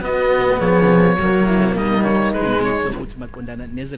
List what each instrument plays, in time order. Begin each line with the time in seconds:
0.00 cello B3, horn F#4, oboe D#5
0.58 cello F3, horn G#4, oboe C#5
1.16 cello F#3 A#3, horn F#4
1.45 horn E4
1.75 cello G3, horn D#4, oboe D#5
2.03 oboe C#5
2.32 cello G#3, oboe B4
2.63 oboe C#5